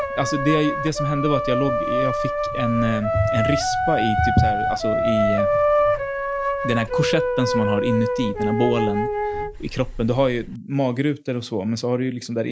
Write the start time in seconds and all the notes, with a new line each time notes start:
0.00 C#5
0.94 D5
3.02 E5
3.59 F#5
4.80 E5
5.37 D5
5.97 C#5
6.89 B4
8.34 G#4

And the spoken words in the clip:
alltså det, det som hände var att jag, låg, jag fick en, eh, en rispa i, typ så här, alltså i eh, den här korsetten som man har inuti, den här bålen i kroppen. Du har ju magrutor och så, men så har du ju liksom där Ja.